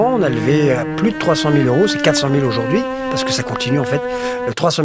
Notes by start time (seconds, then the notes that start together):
0.00 D#3
1.11 D#4
1.70 D4
2.28 C4
3.40 B3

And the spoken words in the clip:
ans, on a levé à plus de 300 000 euros, c'est 400 000 aujourd'hui, parce que ça continue en fait, euh, 300